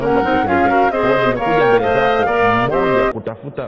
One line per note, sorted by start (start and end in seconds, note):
0.00 0.22 A#3
0.00 0.23 C#4
0.00 0.45 A#4
0.00 0.47 F#5
0.23 0.44 C4
0.23 0.45 D#4
0.44 0.89 C#4
0.44 0.68 F4
0.44 0.69 G#4
0.44 0.90 F5
0.68 0.90 F#4
0.68 0.91 A#4
0.90 1.35 C4
0.90 1.36 G#4
0.90 1.35 C5
0.90 1.35 D#5
1.35 1.82 A#3
1.35 1.81 A#4
1.35 1.80 C#5
1.35 1.60 F5
1.60 1.78 G5
1.78 2.26 A3
1.78 2.26 C5
1.78 2.26 D#5
1.78 2.68 F5
2.26 2.70 A#3
2.26 2.69 A#4
2.26 2.70 D5
2.69 3.11 C4
2.69 3.11 G4
2.69 3.11 C5
2.69 3.11 D#5